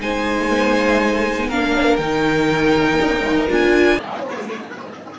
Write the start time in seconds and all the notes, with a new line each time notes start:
0.00 G#3 D#4 C5 G#5
1.47 A#3 D4 A#4 F5
1.96 D#3 D#4 G5
3.00 D#4
3.48 D4 F4 G#5